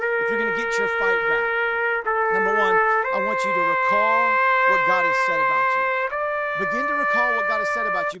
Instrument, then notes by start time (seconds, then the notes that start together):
trumpet
0.00 A#4
2.05 A4
3.04 C5
6.10 D5